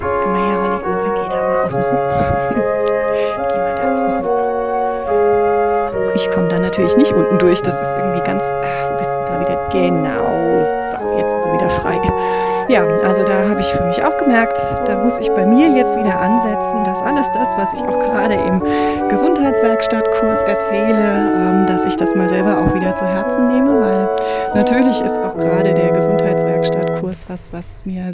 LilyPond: <<
  \new Staff \with { instrumentName = "flute" } { \time 4/4 \tempo 4 = 71 cis''4. dis''8 f''4 dis''4 | f''4 fis''4 f''4 dis''4~ | dis''4 f''2. | fis''4 gis''4 a''4 dis''4 |
f''2 fis''4 a''8 gis''8 | a''4 gis''4 fis''4 e''4~ | e''4 fis''4 gis''2 | fis''2 e''2 | }
  \new Staff \with { instrumentName = "horn" } { \time 4/4 gis'4 ais'8 c''8 cis''4 c''4 | cis''1 | c''4 cis''2.~ | cis''4 c''4 ais'4 c''4 |
cis''1~ | cis''4 b'4 a'8 b'8 cis''4~ | cis''4 fis'4 b'4 cis''4~ | cis''4 b'8 a'8 gis'2 | }
  \new Staff \with { instrumentName = "trombone" } { \time 4/4 f'4 fis'4 gis'2~ | gis'4 fis'4 gis'4 ais'4 | gis'1 | ais'4 dis'8 f'8 fis'4 gis'4~ |
gis'2 cis'4 fis'4~ | fis'8 e'8 d'8 e'8 fis'8 g'8 a'4~ | a'2 gis'8 fis'8 e'4~ | e'4 dis'4 b2 | }
  \new Staff \with { instrumentName = "tuba" } { \time 4/4 cis'4 fis4 cis4 gis4 | cis'8 c'8 ais4 gis4 fis4 | gis4 cis2 cis'8 c'8 | ais4 gis4 fis4 gis4 |
cis'4. b8 a8 gis8 fis4~ | fis4 b8 cis'8 d'4 a4 | cis'4 dis'4 e'8 dis'8 cis'8 b8 | a4 b4 e2 | }
>>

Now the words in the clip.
komm mal her, Holly. Dann geh da mal außen rum. geh mal da außen rum, komm ich komme da natürlich nicht unten durch. Das ist irgendwie ganz, ach, wo bist du da wieder? Genau, so, jetzt ist er wieder frei. Ja, also da habe ich für mich auch gemerkt, da muss ich bei mir jetzt wieder ansetzen, dass alles das, was ich auch gerade im Gesundheitswerkstattkurs erzähle, ähm, dass ich das mal selber auch wieder zu Herzen nehme, weil natürlich ist auch gerade der Gesundheitswerkstattkurs was, was mir